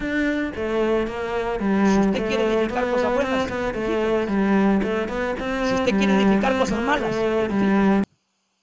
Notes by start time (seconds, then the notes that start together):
0.00 D4
0.55 A3
1.07 A#3
1.59 G3
2.17 A3
2.69 B3
3.21 C4
3.48 B3
3.74 A3
4.27 G3
4.83 A3
5.08 B3
5.39 C4
5.89 G3
6.42 C4
6.69 A#3
6.98 A3
7.50 G3